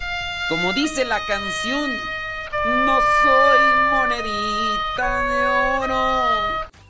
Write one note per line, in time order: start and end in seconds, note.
0.00 0.83 F5
0.83 2.50 D#5
2.52 4.16 D5
4.16 5.00 D#5
5.01 5.81 C#5
5.81 6.64 D#5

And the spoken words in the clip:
Como dice la canción, no soy monedita de oro